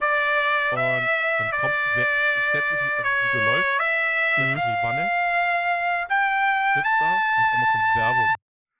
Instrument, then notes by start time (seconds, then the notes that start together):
trumpet
0.00 D5
0.76 E5
1.52 D5
3.03 C#5
3.79 E5
4.55 F5
6.09 G5
6.84 A5